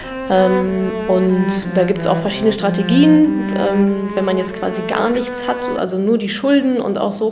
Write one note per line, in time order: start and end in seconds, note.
0.02 0.34 C4
0.34 0.65 B3
0.65 1.29 A3
1.29 1.61 G3
1.63 1.95 F3
1.95 2.27 E3
2.29 2.58 C3
2.58 3.23 F3
3.24 3.87 G3
3.87 4.50 G#3
4.50 5.14 A3
5.17 5.79 B3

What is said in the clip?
Ähm, und da gibt es auch verschiedene Strategien. Ähm, wenn man jetzt quasi gar nichts hat, also nur die Schulden und auch so